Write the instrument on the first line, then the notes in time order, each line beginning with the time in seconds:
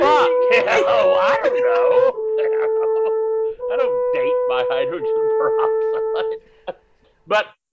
horn
0.00 B4
0.68 C#5
1.41 B4
2.14 A4
3.59 B4
4.98 A4